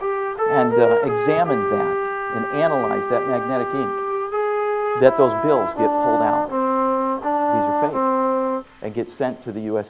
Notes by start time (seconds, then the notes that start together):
0.00 G4
0.38 A4
0.71 A#4
1.07 G#4
1.45 G4
4.31 G#4
5.05 E4
5.75 D4
6.48 C4
7.23 D4
7.91 C4